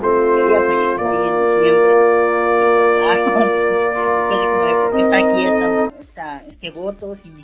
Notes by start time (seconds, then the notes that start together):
0.00 A3 C4 F4 C5
0.97 A#3 D5
3.94 F4 A#4
4.91 C4 D#4 D#5
5.42 A4